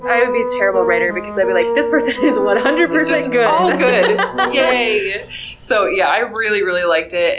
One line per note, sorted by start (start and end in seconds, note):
0.00 0.71 B3
0.71 1.06 A#3
1.06 1.40 G#3
1.40 2.12 A#3
2.14 2.85 B3
2.85 3.56 E3
3.57 4.29 F#3
4.29 5.00 B2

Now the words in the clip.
I would be a terrible writer because I'd be like, this person is one hundred percent good. all good. Yay. So yeah, I really, really liked it.